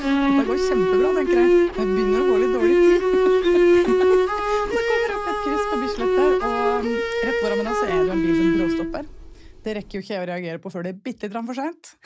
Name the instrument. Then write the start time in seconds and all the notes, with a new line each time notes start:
viola
0.00 C#4
0.45 F#4
1.26 F4
1.75 F#4
2.59 F4
2.99 F#4
3.43 F4
3.85 F#4
4.27 G#4
4.70 A#4
5.10 G#4
5.99 F#4
6.40 G#4
6.84 A#4
7.66 G#4
7.87 F#4
8.12 E4